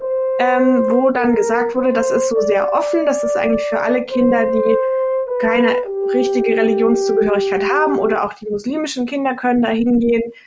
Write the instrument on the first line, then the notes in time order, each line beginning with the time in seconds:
horn
0.00 C5
1.16 A#4
1.75 C5
2.34 D5
4.10 C5
5.27 B4
5.84 G4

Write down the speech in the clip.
ähm, wo dann gesagt wurde, das ist so sehr offen, das ist eigentlich für alle Kinder, die keine richtige Religionszugehörigkeit haben oder auch die muslimischen Kinder können da hingehen.